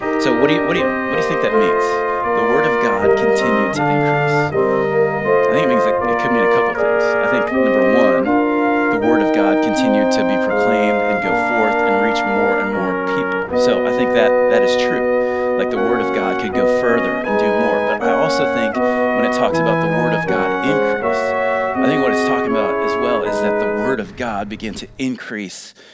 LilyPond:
<<
  \new Staff \with { instrumentName = "trumpet" } { \time 4/4 \tempo 4 = 80 dis''2. d''4 | dis''4 f''4 dis''2 | d''4 ais'4 dis''4 f''4 | g''2 f''2~ |
f''4 ais'4 dis''2~ | dis''4 fis''4 dis''4 gis''4 | fis''4 dis''4 gis''4 fis''4 | e''4 dis''4 cis''4 b'4 | }
  \new Staff \with { instrumentName = "horn" } { \time 4/4 ais'4 c''2 ais'4~ | ais'4 a'4 ais'4 c''4 | ais'4 d''4 c''4 ais'4~ | ais'4 c''2 ais'4~ |
ais'2 fis'2~ | fis'2. b'4 | cis''4 b'2 ais'8 c''8 | cis''4 gis'2. | }
  \new Staff \with { instrumentName = "trombone" } { \time 4/4 g'2 f'2 | ais8 c'8 d'4 c'8 ais8 f'4~ | f'4 gis'4 g'4 f'4 | dis'2. d'4~ |
d'4 cis'4 b2~ | b4 cis'4 b8 cis'8 dis'4 | cis'4 fis'4 e'8 dis'8 cis'4 | fis'2 e'4 dis'4 | }
  \new Staff \with { instrumentName = "tuba" } { \time 4/4 dis'8 d'8 c'8 ais8 a4 ais4 | g4 d4 g4 a4 | ais2 c'4 d'4 | dis'4 c'4 gis4 ais4~ |
ais4 fis4 b2~ | b4 ais4 b4 gis4 | ais4 b4 e4 fis8 gis8 | ais4 c'4 cis'4 gis4 | }
>>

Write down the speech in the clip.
So, what do you, what do you, what do you think that means? The word of God continued to increase. I think it means that it could mean a couple of things. I think, number one, the word of God continued to be proclaimed and go forth and reach more and more people. So I think that that is true. Like the word of God could go further and do more. But I also think when it talks about the word of God increased, I think what it's talking about as well is that the word of God began to increase